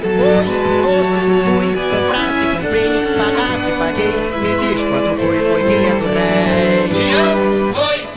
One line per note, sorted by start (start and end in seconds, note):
0.00 0.46 F#3
0.00 2.16 F#4
0.00 0.43 A4
0.00 1.74 A5
0.45 0.87 G#3
0.45 0.88 B4
0.87 1.73 F#3
0.87 1.75 C#5
1.74 2.14 B3
1.74 2.17 D5
1.74 2.58 G#5
2.14 2.57 C#4
2.14 2.59 E4
2.14 2.60 E5
2.58 4.32 D4
2.58 3.03 D4
2.58 3.46 A4
2.58 4.30 F#5
3.03 3.46 C#4
3.46 3.89 B3
3.46 5.17 B4
3.90 4.33 A3
4.31 5.17 G#3
4.31 6.02 E4
4.31 4.74 E5
4.77 5.16 D5
5.16 5.60 A3
5.16 6.90 A4
5.16 6.02 C5
5.60 6.03 G3
6.02 6.89 F#3
6.02 7.74 D4
6.02 6.45 D5
6.45 6.88 C5
6.88 7.74 G3
6.88 7.74 G4
6.88 7.73 B4